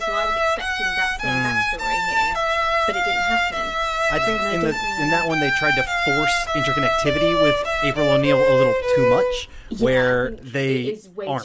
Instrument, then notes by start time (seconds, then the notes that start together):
violin
0.00 E5
0.59 F#5
1.18 G#5
1.78 A5
2.34 E5
2.93 F5
3.52 E5
4.71 A5
5.29 G5
5.86 F5
6.47 E5
7.05 D5
7.64 E5
7.96 D5
8.24 C5
8.82 B4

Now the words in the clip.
So I was expecting that same mm. backstory here, but it didn't happen. I think And I in the know. in that one they tried to force interconnectivity with April O'Neil a little too much, Yeah, where I think they it is way aren't.